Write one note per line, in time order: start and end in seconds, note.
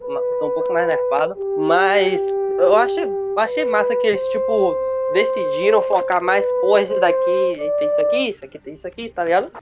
0.00 1.35 B4
1.35 3.42 G4
3.43 4.11 B4
4.11 6.18 C5
6.21 6.87 B4
6.87 7.55 C5
7.57 8.26 D5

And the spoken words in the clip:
estão um pouco mais nerfados. Mas eu achei, achei massa que eles, tipo, decidiram focar mais, pô, esse daqui tem isso aqui, isso aqui tem isso aqui, tá ligado?